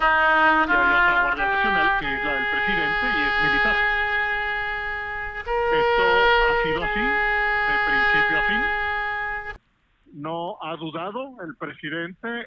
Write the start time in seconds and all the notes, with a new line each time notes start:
0.00 D#4
0.67 F4
1.37 G4
2.03 G#4
5.46 A#4
6.81 G#4